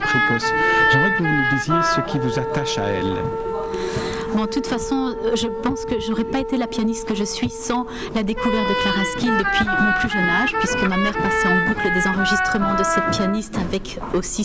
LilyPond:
\new Staff \with { instrumentName = "oboe" } { \time 4/4 \tempo 4 = 143 gis'4 a'2 gis'4 | e'4 a'2.~ | a'1~ | a'1~ |
a'1 | b'2 a'8 g'8 fis'4 | gis'4 a'8 b'8 cis''8 a'4. | gis'4 fis'4 e'2 | }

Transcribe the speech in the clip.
précoce. J'aimerais que vous nous disiez ce qui vous attache à elle. Bon, de toute façon, je pense que j'aurais pas été la pianiste que je suis sans la découverte de Clara Skill depuis mon plus jeune âge, puisque ma mère passait en des enregistrements de cette pianiste avec aussi